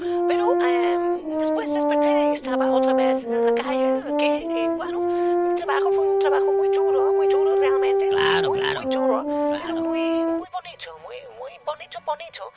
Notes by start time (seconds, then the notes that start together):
0.00 F4
1.22 D#4
1.60 D4
2.42 C4
3.22 A#3
3.61 C4
4.02 D4
4.40 E4
4.83 F4
5.63 G4
8.81 C4
9.20 D4
9.63 E4